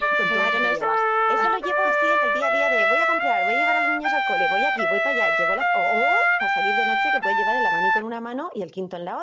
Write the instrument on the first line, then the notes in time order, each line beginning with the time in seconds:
trumpet
0.00 D5
0.81 A4
1.62 D5
2.41 E5
3.19 F5
4.03 G5
4.78 E5
5.59 F5
6.39 G5
7.22 A5